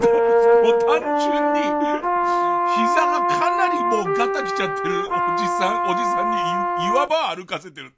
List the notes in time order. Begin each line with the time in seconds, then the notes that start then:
0.00 A#3
1.02 D4
2.02 F4
4.04 G4
5.09 F4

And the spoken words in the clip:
もう単純に、膝がかなりもうガタきちゃってるおじさん、おじさんに岩場歩かせてる。